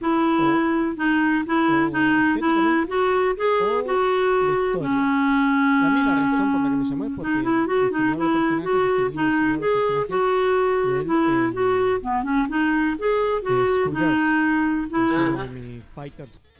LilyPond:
\new Staff \with { instrumentName = "clarinet" } { \time 4/4 \tempo 4 = 125 e'2 dis'4 e'4 | dis'4 e'4 fis'4 gis'4 | fis'2 cis'2~ | cis'2. dis'8 e'8 |
fis'8 dis'8 e'4 fis'4 dis'4 | gis'4 fis'2 e'4 | fis'4 b8 cis'8 dis'4 gis'4 | fis'4 dis'2 e'4 | }